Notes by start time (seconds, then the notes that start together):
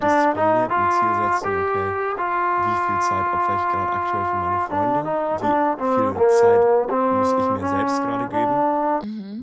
0.00 D4
0.36 D#4
0.69 F4
1.44 G4
2.17 F4
4.70 D4
5.04 D#4
5.41 D4
5.78 C4
6.16 A#3
6.90 C4
7.59 C#4
8.30 D4